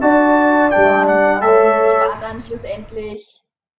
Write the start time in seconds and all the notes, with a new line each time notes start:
0.00 D4 F#4 D5 A5
0.70 G3 D4 G5
1.07 F#5
1.41 A3 A4 C#5 E5